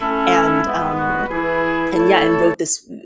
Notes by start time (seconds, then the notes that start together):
0.00 A3 C#4 E4 A4
0.63 G#3 B3 B4
0.97 F#4
1.29 E3 E4 G#4
1.91 A3 A4 C#5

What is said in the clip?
and um, and yeah, and wrote this